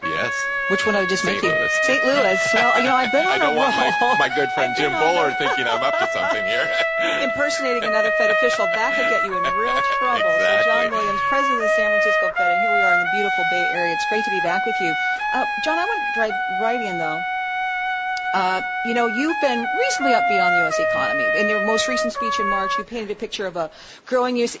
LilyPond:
\new Staff \with { instrumentName = "trumpet" } { \time 4/4 \tempo 4 = 84 cis''2 dis''4 e''4 | fis''4 gis''4 fis''2 | e''2. dis''4 | e''4 cis''4~ cis''16 dis''4 cis''8.~ |
cis''16 dis''4 f''4 fis''4 gis''8.~ | gis''16 fis''4 gis''4. fis''4~ fis''16~ | fis''2. gis''8 fis''8 | f''4 dis''2 cis''4 | }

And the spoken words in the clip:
Yes. Which one did I just St. make? Louis. St. Louis. Well, you know, I've been on I don't a want roll. my, my good friend Jim Bullard thinking I'm up to something here. impersonating another Fed official, that could get you in real trouble. So Exactly. John Williams, president of San Francisco Fed, and here we are in the beautiful Bay Area. It's great to be back with you. Uh, John, I want to drive right in though. Uh, you know, you've been reasonably upbeat on the U.S. economy. In your most recent speech in March, you painted a picture of a growing U.S.